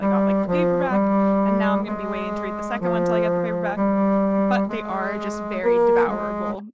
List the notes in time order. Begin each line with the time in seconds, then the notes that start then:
0.00 G3
0.46 F3
0.89 G3
1.86 G#3
2.80 F3
3.76 G3
4.67 G#3
5.62 A#3
6.07 G#3